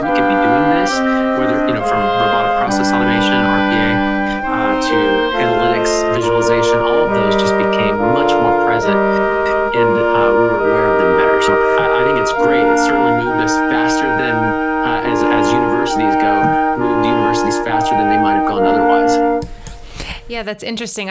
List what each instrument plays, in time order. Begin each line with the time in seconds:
0.00 bassoon B3, clarinet D4, oboe G4, flute F5
0.88 bassoon C4, clarinet C4, flute D#5
1.35 clarinet D4
1.78 bassoon G#3, clarinet G#4, oboe C5, flute F5
2.65 bassoon G3, clarinet D4, oboe B4, flute G5
4.42 bassoon C4, clarinet D#4, oboe C5
4.88 bassoon A#3
5.31 bassoon A3, clarinet F4, flute F5
5.74 flute D#5
6.19 bassoon A#3, oboe A#4, flute D5
7.05 bassoon G3, clarinet G4, flute D#5
7.96 bassoon D3, clarinet F4, flute F5
8.81 bassoon G3, clarinet G4, flute D#5
9.26 bassoon G#3
9.72 bassoon A#3, clarinet F4, flute D5
10.58 bassoon D#3, clarinet G4, flute D#5
12.33 bassoon A#3, clarinet D4, flute F5
13.24 clarinet D#4, bassoon D#4, flute G5
15.01 bassoon D4, clarinet F4, flute G#5
15.88 bassoon D#4, clarinet D#4, flute G5
16.76 bassoon D4, clarinet F4, flute G#5
17.67 clarinet D#4, bassoon D#4, flute G5
18.53 bassoon A#3, clarinet D4, flute F5